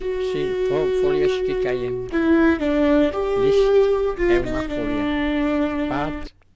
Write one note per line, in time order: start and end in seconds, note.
0.00 2.09 F#4
2.12 2.59 E4
2.59 3.11 D4
3.12 4.16 G4
4.17 4.43 F4
4.44 4.68 D#4
4.68 6.24 D4